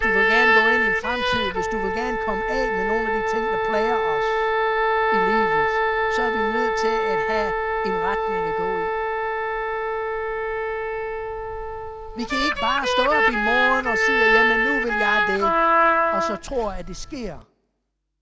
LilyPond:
\new Staff \with { instrumentName = "oboe" } { \time 4/4 \tempo 4 = 117 a'2 b'4 a'4~ | a'1~ | a'1~ | a'1~ |
a'1~ | a'1 | d''8 cis''8 b'8 a'8 gis'4 a'4~ | a'4 gis'4 e'2 | }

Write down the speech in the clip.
du vil gerne gå ind i en fremtid, hvis du vil gerne komme af med nogle af de ting, der plager os i livet, så er vi nødt til at have en retning at gå i. Vi kan ikke bare stå op i morgen og sige, jamen nu vil jeg det, og så tror, at det sker,